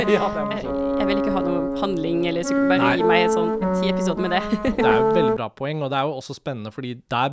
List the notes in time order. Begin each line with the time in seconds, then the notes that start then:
0.00 G#3
0.63 C#3
2.41 C#4
2.97 A3
3.60 F#3
4.15 G#3
4.78 A3